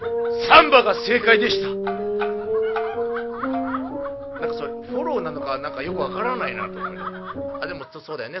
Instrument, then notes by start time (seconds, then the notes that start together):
tuba
0.00 A#3
1.20 G#3
1.47 G3
1.96 G#3
2.45 A3
2.94 A#3
3.41 C4
3.91 C#4
4.39 A#3
4.88 B3
5.35 C#4
5.87 F#3
7.34 C#4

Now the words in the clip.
サンバが正解でした。なんかそれ、フォローなのか、なんかよくわからないなと思います。あでもそうだよね。